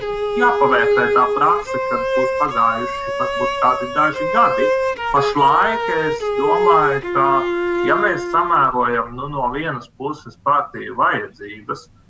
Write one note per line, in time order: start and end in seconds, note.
0.00 1.64 G#4
1.65 2.47 C5
2.50 4.13 C#5
4.13 4.95 C5
4.96 5.15 A#4
5.15 5.35 G#4
5.38 6.19 A#4
6.19 7.02 G#4
7.02 8.67 F4